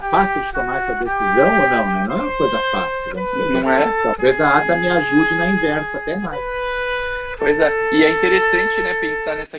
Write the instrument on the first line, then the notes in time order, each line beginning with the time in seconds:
oboe
0.00 G4
0.53 F#4
1.05 G4
2.09 C5
3.16 B4
3.65 A4
4.17 G#4
6.32 B4
7.38 A4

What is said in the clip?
fácil de tomar essa decisão ou não, né? Não é uma coisa fácil, vamos dizer. Não é? Talvez a ata me ajude na inversa, até mais. Pois é, e é interessante né, pensar nessa